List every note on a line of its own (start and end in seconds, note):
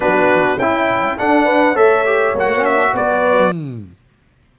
0.00 0.58 B3
0.00 0.58 D4
0.00 0.58 F#4
0.00 0.59 B4
0.58 1.16 C#4
0.58 1.17 E4
0.58 1.18 E4
0.58 1.17 G5
1.18 1.75 D4
1.18 1.44 A4
1.18 1.76 F#5
1.44 1.73 B4
1.73 2.34 A3
1.73 2.04 A4
1.73 2.91 C#5
1.73 2.35 E5
2.05 2.34 G4
2.34 2.93 A#3
2.34 3.52 F#4
2.34 2.65 F#5
2.65 2.94 E5
2.93 3.52 B3
2.93 3.52 B4
2.93 3.52 D5